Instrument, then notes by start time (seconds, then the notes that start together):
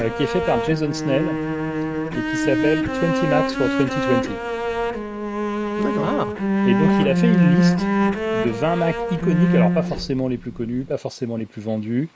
cello
0.00 A#3
0.70 D#3
2.14 D#4
2.86 C4
3.53 C#4
3.88 C4
4.26 A#3
4.93 G#3
6.38 G3
7.07 F3
7.77 G3
8.14 A3
8.48 A#3
9.20 F3